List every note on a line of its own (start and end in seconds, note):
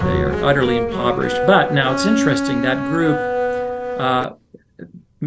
0.00 0.30 F#3
0.31 0.61 G#3
0.63 0.92 A#3
0.92 1.22 F#3
1.23 1.83 B3
1.85 3.00 C#4
3.00 4.21 B3